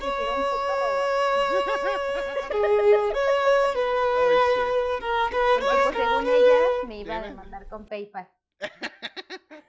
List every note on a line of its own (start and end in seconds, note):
0.00 2.50 C#5
2.51 3.14 G#4
3.14 3.75 C#5
3.75 5.00 B4
5.00 5.31 A#4
5.32 5.61 B4
5.61 5.92 C#5
5.93 6.24 A#4
6.24 6.87 B4